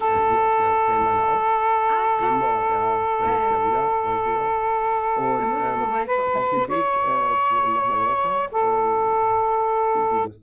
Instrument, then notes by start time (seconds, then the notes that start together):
saxophone
0.00 A4
6.06 B4
6.67 C#5
8.51 A4